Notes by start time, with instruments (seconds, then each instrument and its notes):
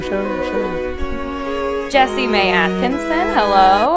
0.00 cello B3, viola D#4, violin F#4 B4
0.95 cello A#3, viola C#4, violin C#5
1.43 violin G#4
1.92 cello G#3, viola F#4, violin A#4 D#5
2.42 cello F#3
2.89 cello G#3, viola E4, violin B4 E5
3.38 viola D#4, violin G#5